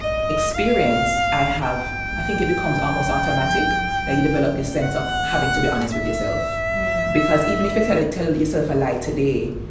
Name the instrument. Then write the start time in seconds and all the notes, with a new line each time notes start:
violin
0.00 D#5
0.54 F5
1.61 G5
4.80 F#5
5.91 E5